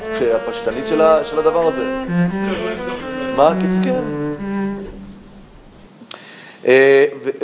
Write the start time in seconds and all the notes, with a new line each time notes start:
0.00 A3
0.22 A#3
0.70 A3
1.16 A#3
1.63 C4
2.07 F3
2.30 G3
2.56 A3
2.77 B3
3.00 C4
3.47 F#3
3.93 D3
4.38 G3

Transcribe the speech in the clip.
הפשטנית של, ה, של הדבר הזה? מה? כן. אה,